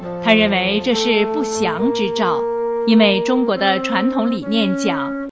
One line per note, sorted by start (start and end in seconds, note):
0.00 0.88 F3
0.89 1.76 A3
1.76 3.53 A#3
3.53 4.40 C4
4.40 5.28 C#4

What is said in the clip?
他认为这是不祥之兆，因为中国的传统理念讲